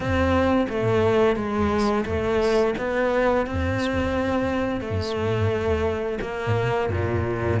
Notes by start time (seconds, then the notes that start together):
0.00 C4
0.69 A3
1.36 G#3
2.05 A3
2.77 B3
3.46 C4
4.80 A3
6.21 A#3
6.91 A#2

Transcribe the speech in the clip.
allow your wonderful grace for us. Cleanse whatever iniquities we have done, and we pray that may